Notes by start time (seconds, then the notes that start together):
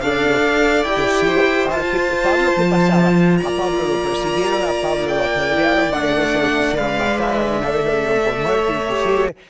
0.00 D4 A4 D5 F5
0.83 E4 G4 G5
1.26 C5
1.70 F4 A5
2.55 F3
3.37 A#3 D5 A#5
5.08 G5
5.51 E4
5.92 A3 D4 F#5
6.76 G#3 B4 F5
7.21 E5
7.61 A3 A4
8.44 C#5
8.88 G4